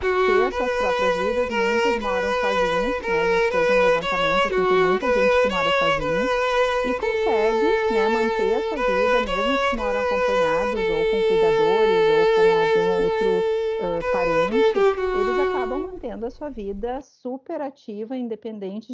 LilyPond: \new Staff \with { instrumentName = "violin" } { \time 4/4 \tempo 4 = 120 fis'4 b'2 ais'4 | b'2 ais'4 b'4 | cis''4 fis'4 b'4 cis''4 | b'2 a'2~ |
a'4. b'4 cis''4 b'8~ | b'4. a'2~ a'8~ | a'1 | b'4 a'8 g'8 fis'2 | }